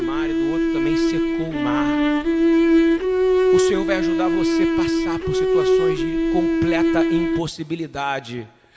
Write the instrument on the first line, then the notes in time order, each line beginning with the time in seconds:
viola
0.00 E4
1.52 D4
2.24 E4
3.00 F#4
3.72 E4
5.22 F#4
5.96 E4